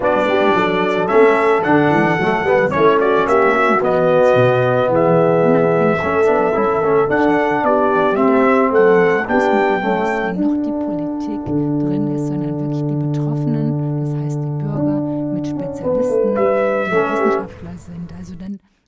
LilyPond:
<<
  \new Staff \with { instrumentName = "trumpet" } { \time 4/4 \tempo 4 = 110 d''2 e''4 fis''4~ | fis''4 cis''8 d''8 e''4 dis''4~ | dis''4 e''2.~ | e''4 fis''4 d''4 e''4 |
fis''4 g''2 fis''4~ | fis''1~ | fis''1~ | fis''2 e''2 | }
  \new Staff \with { instrumentName = "horn" } { \time 4/4 fis'8 g'8 a'2.~ | a'4 e'8 fis'8 g'8 fis'4.~ | fis'4 gis'2 a'4~ | a'2 g'2 |
a'4 g'4 a'2~ | a'1~ | a'1~ | a'4 b'2 a'8 g'8 | }
  \new Staff \with { instrumentName = "trombone" } { \time 4/4 d'2 cis'4 d'4 | a8 b8 cis'2 b4~ | b2. cis'8 d'8 | e'8 cis'8 d'2 c'4~ |
c'4 d'4 a4 d'4~ | d'1~ | d'1~ | d'2. cis'4 | }
  \new Staff \with { instrumentName = "tuba" } { \time 4/4 b4 fis4 a4 d8 e8 | fis8 g8 a4 ais4 b4 | b,4 e2 a8 b8 | cis'8 a8 d'4 b4 c'4 |
a4 b4 cis'4 d'4~ | d'4 d2.~ | d2. d'4~ | d'8 cis'8 b8 a8 g4 a4 | }
>>